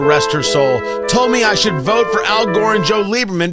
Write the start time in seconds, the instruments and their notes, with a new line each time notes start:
0.00 tuba A3, trombone E4, horn A4, trumpet C5
0.37 tuba G#3, horn B4, trumpet E5
0.63 horn A4
0.82 horn B4
1.02 trumpet D5
1.21 tuba A3, horn A4, trumpet C5
1.41 tuba B3, horn G4, trumpet D5
1.62 tuba C4, horn F#4, trumpet C5
1.83 tuba B3, trombone F4, horn G#4, trumpet D5
2.04 tuba A3, horn A4
2.25 tuba G#3, trombone E4, horn B4, trumpet E5
2.46 tuba E3, trumpet D5
2.65 tuba A3, horn A4, trumpet C5